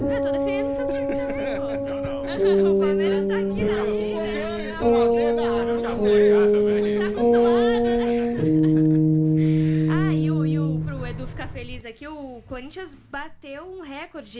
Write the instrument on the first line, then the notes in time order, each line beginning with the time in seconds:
tuba
0.00 C#4
2.36 G3
3.58 G#3
4.81 A#3
5.96 G#3
7.16 A#3
8.38 D#3